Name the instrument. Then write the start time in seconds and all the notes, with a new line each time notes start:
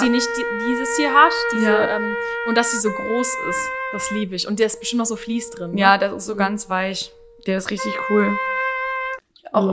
trumpet
0.00 A#4
2.85 C5
4.25 A#4
7.77 C5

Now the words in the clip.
sie nicht die, dieses hier hat, diese, Ja. ähm, und dass sie so groß ist. Das liebe ich. Und der ist bestimmt noch so Vlies drin. Ne? Ja, das ist so ganz weich. Der ist richtig cool. Auch Mhm.